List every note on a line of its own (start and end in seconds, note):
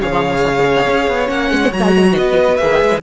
0.00 0.86 C#3
0.00 1.26 G#4
0.00 2.14 C#5
0.00 1.29 F5
0.86 1.07 C#4
1.07 1.29 B3
1.26 1.50 A#3
1.26 1.69 C#4
1.26 1.72 F#5
1.50 1.72 G#3
1.71 2.16 F#3
1.71 2.58 F#4
1.71 2.15 A#5
2.14 2.58 B3
2.14 3.00 B4
2.14 2.56 D#5
2.56 2.80 A#3
2.56 3.00 G#4
2.56 2.99 E5
2.82 3.00 G#3